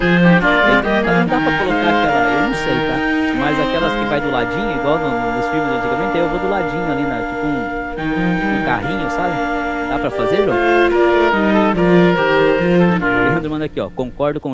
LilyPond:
<<
  \new Staff \with { instrumentName = "clarinet" } { \time 4/4 \tempo 4 = 143 c''4 d''4 dis''8 f''8 g''4 | f''2 g''2~ | g''4 f''2.~ | f''1~ |
f''2. g''4~ | g''4 f''2. | d''4 f''4 d''4 dis''4 | d''4 c''2 ais'4 | }
  \new Staff \with { instrumentName = "oboe" } { \time 4/4 gis'8 g'8 f'4 g'8 gis'8 ais'4 | c''4 ais'2. | c''2 ais'2~ | ais'1~ |
ais'1~ | ais'1~ | ais'4 c''4 ais'4. a'8 | ais'2~ ais'8 a'8 f'4 | }
  \new Staff \with { instrumentName = "viola" } { \time 4/4 f'8 dis'8 d'8 c'8 ais4 dis'4~ | dis'4 d'4 dis'2~ | dis'2 d'2~ | d'1~ |
d'2. dis'4~ | dis'4 d'2. | g'4 f'2 dis'4 | f'4 g'4 f'8. dis'16 d'4 | }
  \new Staff \with { instrumentName = "cello" } { \time 4/4 f4 ais8 gis8 g8 f8 dis4 | gis4 ais4 dis4 dis'4 | c'4 gis4 ais2~ | ais1~ |
ais2. dis8 f8 | g8 dis8 ais2.~ | ais4 a4 ais8 a8 g4 | f4 dis4 f4 ais,4 | }
>>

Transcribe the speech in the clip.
Que... Ah, não dá para colocar aquela, eu não sei, tá? Mas aquelas que vai do ladinho, igual no, no, nos filmes de antigamente, aí eu vou do ladinho ali, na, tipo um, um carrinho, sabe? Dá para fazer, João? O Leandro manda aqui, ó. Concordo com